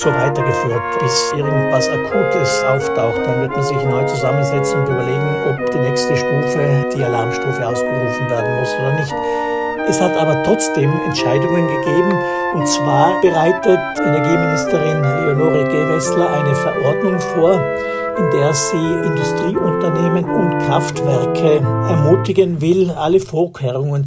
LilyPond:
<<
  \new Staff \with { instrumentName = "trumpet" } { \time 4/4 \tempo 4 = 86 ais'8 c''8 cis''4 dis''4 f''4 | fis''4 f''2 fis''4 | dis''2 fis''4 dis''4 | gis''4 ais''4 g''4. gis''8 |
ais''4 a''4 ais''4 a''8 g''8 | f''4 g''8 f''8 e''4 d''4~ | d''4 e''4 c''4 b'4 | a'4 b'4 gis'4 a'4 | }
  \new Staff \with { instrumentName = "horn" } { \time 4/4 f'4 ais'4 gis'8 ais'8 c''4 | ais'4 gis'4 cis''8 b'8 ais'4 | fis'1 | b'4 ais'2. |
c''2 d''4 e''4 | d''2 c''2 | b'2~ b'8 a'8 gis'4 | a'8 g'8 f'4 e'2 | }
  \new Staff \with { instrumentName = "trombone" } { \time 4/4 d'8 dis'8 f'4 dis'4 gis'4 | cis'8 dis'8 f'8 dis'8 cis'2 | b2 cis'4 b16 dis'8.~ | dis'4 d'4 dis'4. f'8 |
g'4 f'2 e'4 | a'4 g'2 a'4 | g'8 fis'8 e'2~ e'8 d'8 | c'4 d'4 b4 c'4 | }
  \new Staff \with { instrumentName = "tuba" } { \time 4/4 ais2 c'4 ais8 gis8 | ais8 c'8 cis'8 b8 ais8 gis8 fis4 | b2 ais4 b4 | gis4 ais4 dis'2 |
e'4 f'4 d'4 cis'4 | d'8 c'8 b4 c'4 f4 | g4 gis4 a4 e4 | f4 d4 e4 a,4 | }
>>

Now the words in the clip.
so weitergeführt, bis irgendwas Akutes auftaucht. Dann wird man sich neu zusammensetzen und überlegen, ob die nächste Stufe, die Alarmstufe ausgerufen werden muss oder nicht. Es hat aber trotzdem Entscheidungen gegeben. Und zwar bereitet Energieministerin Leonore Gewessler eine Verordnung vor, in der sie Industrieunternehmen und Kraftwerke ermutigen will, alle Vorkehrungen